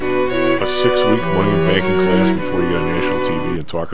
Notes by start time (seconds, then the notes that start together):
0.00 B2 D4 F#4 B4
0.29 E4 C#5
0.58 B3 F#4 B4 D5
1.15 E3 G4 C#5
1.76 F#3 F#4 A#4
2.10 E4
2.36 B2 D4 F#4 B4